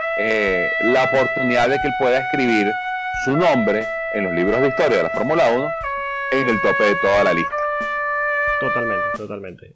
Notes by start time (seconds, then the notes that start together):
0.00 E5
1.67 F#5
3.33 E5
5.83 C#5
7.51 D5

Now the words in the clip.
eh, la oportunidad de que él pueda escribir su nombre en los libros de historia de la Fórmula 1 en el tope de toda la lista. Totalmente, totalmente.